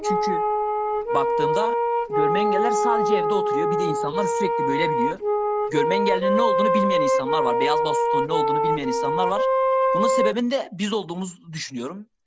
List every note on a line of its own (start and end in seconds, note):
0.00 1.03 G#4
1.04 2.07 A#4
2.07 4.11 G#4
4.11 5.14 A#4
5.19 5.69 G#4
5.69 6.20 A#4
6.20 7.23 C5
7.23 8.27 A#4
8.27 8.78 A4
8.81 9.32 A#4
9.34 10.33 C5